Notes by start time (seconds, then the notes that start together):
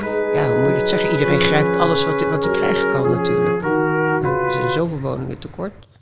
0.00 G#3 D#4 G#4 B4
0.64 F#3
1.20 F3 C#4
1.82 C#3
2.42 F#3 A#4
3.03 F3 G#4
3.62 D#3 F#4 A#4
4.21 C#3 F4 B4